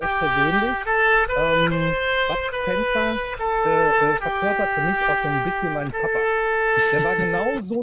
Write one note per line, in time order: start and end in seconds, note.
0.01 0.85 G4
0.85 1.27 A4
1.28 1.70 B4
1.70 2.52 C5
2.52 3.36 B4
3.39 4.20 A4
4.20 5.89 G4
5.92 7.61 A4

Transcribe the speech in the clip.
echt persönlich. Ähm, Bud Spencer äh, äh, verkörpert für mich auch so ein bisschen meinen Papa. Der war genau so